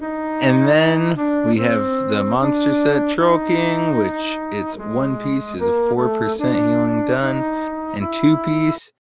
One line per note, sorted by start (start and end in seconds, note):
0.00 1.16 D#4
1.16 1.56 D4
1.56 2.36 C4
2.40 3.17 D4
3.17 4.77 D#4
4.77 5.57 G#3
5.59 5.96 A#3
5.96 6.36 A3
6.38 7.18 D4
7.21 8.00 D#4
8.00 8.78 E4